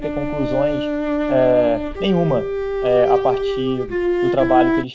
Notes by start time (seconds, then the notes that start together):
0.00 D4
1.95 G4
3.89 F4
4.39 E4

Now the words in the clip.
ter conclusões é, nenhuma é, a partir do trabalho que eles